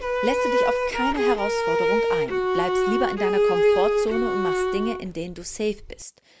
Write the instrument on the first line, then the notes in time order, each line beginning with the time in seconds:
violin
0.00 B4
0.92 A#4
1.16 G#4
1.37 A#4
2.29 F#4
3.17 G#4
4.10 F#4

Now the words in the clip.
lässt du dich auf keine Herausforderung ein, bleibst lieber in deiner Komfortzone und machst Dinge, in denen du safe bist,